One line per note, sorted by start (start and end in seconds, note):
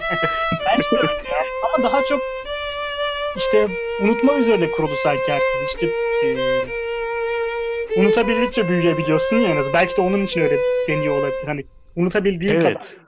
0.00 0.59 E5
0.59 1.20 D5
1.23 2.44 C5
2.45 3.35 D5
3.35 3.65 C5
3.67 4.84 A#4
4.84 5.75 C5
5.77 6.35 A#4
6.35 6.65 C5
6.66 7.87 A#4
7.89 8.20 A4
8.21 8.51 B4
8.52 10.31 C5
10.31 10.88 B4
10.88 11.49 C5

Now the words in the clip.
Bence de öyle ya. Ama daha çok işte unutma üzerine kurulu sanki herkesin. İşte e, unutabildikçe büyüyebiliyorsun ya en azından. Belki de onun için öyle deniyor olabilir. Hani unutabildiğin kadar Evet.